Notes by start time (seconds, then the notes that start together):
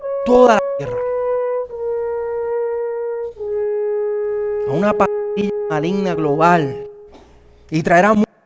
0.00 C#5
0.84 B4
1.69 A#4
3.36 G#4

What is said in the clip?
toda la tierra. A una pandilla maligna global. Y traerá mucho